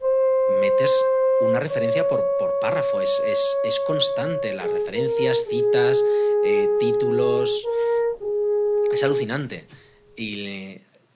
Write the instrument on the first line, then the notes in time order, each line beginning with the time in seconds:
horn
0.00 C5
1.67 C#5
4.61 G#4
4.93 A#4
5.45 G#4
7.63 A#4
8.20 G#4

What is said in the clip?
metes una referencia por, por párrafo. Es, es, es, constante. Las referencias, citas, eh, títulos. Es alucinante. Y